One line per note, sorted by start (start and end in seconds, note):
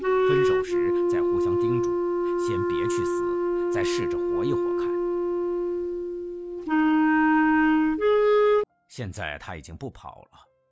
0.00 0.64 F#4
0.64 6.64 F4
6.66 7.97 D#4
7.97 8.64 G#4